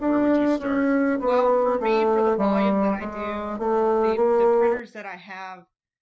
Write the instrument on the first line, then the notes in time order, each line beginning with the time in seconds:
bassoon
0.00 D4
0.58 C#4
1.19 B3
1.79 A3
2.37 G3
2.99 G#3
3.58 A3
4.16 A#3